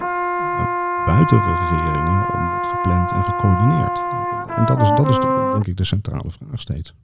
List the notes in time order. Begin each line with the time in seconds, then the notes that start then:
0.00 F4
4.48 E4
4.76 D4
5.02 C4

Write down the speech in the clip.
uh, buiten regeringen om wordt gepland en gecoördineerd? En dat is, dat is de, denk ik de centrale vraag steeds.